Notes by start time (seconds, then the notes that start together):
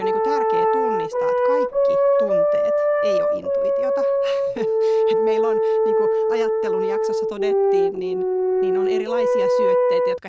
0.00 A4
1.12 B4
1.71 C#5
2.28 D5
3.43 C#5
4.55 A4
7.36 G4
7.93 F#4
9.06 B4